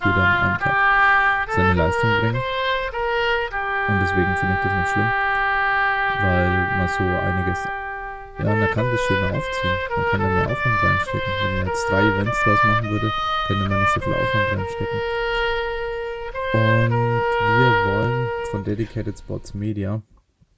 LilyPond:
\new Staff \with { instrumentName = "oboe" } { \time 4/4 \tempo 4 = 103 f'4 g'4. a'8 ais'4 | c''4 ais'4 g'2~ | g'1~ | g'2~ g'8 a'8 b'4 |
c''4 ais'8 a'8 d''4 c''4 | ais'4 d''4 dis''4. d''8 | c''4 ais'2. | c''4 ais'2. | }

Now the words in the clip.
jeder an einem Tag seine Leistung bringen. Und deswegen finde ich das nicht schlimm, weil man so einiges, ja, man kann das schöner aufziehen. Man kann da mehr Aufwand reinstecken. Wenn man jetzt drei Events draus machen würde, könnte man nicht so viel Aufwand reinstecken. Und wir wollen von Dedicated Sports Media